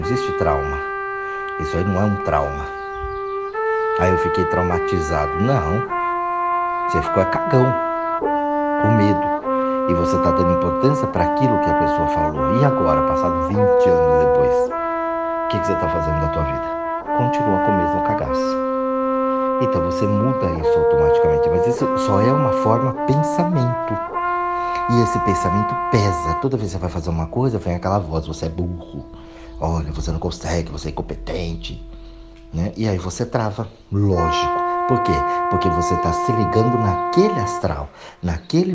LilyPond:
\new Staff \with { instrumentName = "trombone" } { \time 4/4 \tempo 4 = 51 g'2. a'4 | g'4 f'4 e'4 d'4 | c'4. d'4 c'4 b8~ | b8 e'2 d'4 c'8~ |
c'4. ais4 c'4 d'8 | e'8 f'2 e'4.~ | e'1~ | e'4 f'2. | }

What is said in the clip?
existe trauma. Isso aí não é um trauma. Aí eu fiquei traumatizado. Não. Você ficou é cagão, com medo. E você está dando importância para aquilo que a pessoa falou. E agora, passado 20 anos depois? O que, que você está fazendo da tua vida? Continua com o mesmo cagaço. Então você muda isso automaticamente. Mas isso só é uma forma pensamento. E esse pensamento pesa. Toda vez que você vai fazer uma coisa, vem aquela voz: você é burro. Olha, você não consegue, você é incompetente. Né? E aí você trava, lógico. Por quê? Porque você está se ligando naquele astral, naquele